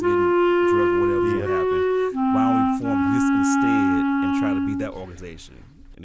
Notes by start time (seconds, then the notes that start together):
0.00 F4
1.41 F#4
2.11 C4
2.79 C#4